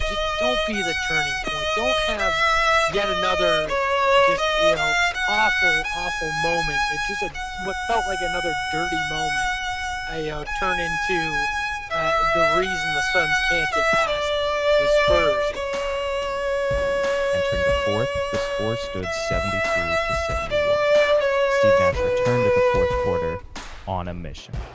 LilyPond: \new Staff \with { instrumentName = "violin" } { \time 4/4 \tempo 4 = 82 dis''4 fis''4 dis''4 e''4 | dis''4 cis''4 dis''8 f''8 fis''4 | gis''2 fis''2~ | fis''2~ fis''16 gis''4.~ gis''16~ |
gis''16 e''4 fis''4. e''8 d''8.~ | d''4~ d''16 cis''2~ cis''8.~ | cis''2 e''2 | d''4 cis''4 b'2 | }